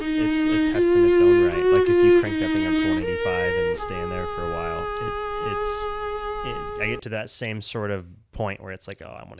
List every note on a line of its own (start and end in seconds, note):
0.00 0.74 D#4
0.74 1.49 F4
1.51 1.85 F#4
1.85 2.23 F4
2.25 3.01 D#4
3.01 3.77 A#4
3.78 6.99 G#4